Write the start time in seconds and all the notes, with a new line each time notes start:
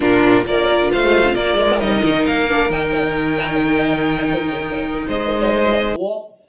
0.00 A#2 D4 F4 A#4
0.44 A#3 F4 A#4 D5
0.91 A3 C5 F5
1.34 A#3 A#4 D5
1.57 G#3
1.80 G3 D#4 D#5
2.03 D#3
2.26 A#3 F5
2.49 D4
2.69 D#3 D#4 G5
5.06 G#3 C5 D#5